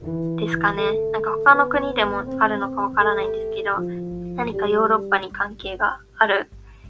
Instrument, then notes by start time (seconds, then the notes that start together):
tuba
0.03 E3
0.75 A3
1.50 B3
2.26 C4
2.98 A3
3.76 F3
4.52 G3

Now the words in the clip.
ですかね。なんか他の国でもあるのかわからないんですけど、何かヨーロッパに関係がある